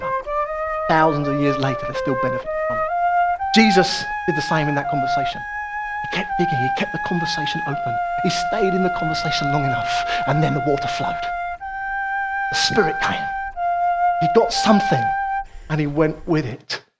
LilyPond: \new Staff \with { instrumentName = "flute" } { \time 4/4 \tempo 4 = 124 c''8 d''8 dis''4 d''2 | c''4 dis''4 f''4 g''4 | gis''2 f''4 gis''4~ | gis''4 g''4 gis''2 |
f''1~ | f''1 | g''1 | f''2 g''2 | }